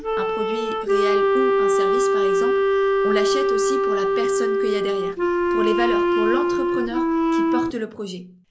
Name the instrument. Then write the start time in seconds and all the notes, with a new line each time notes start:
clarinet
0.00 A4
0.86 G4
5.17 F4
6.90 E4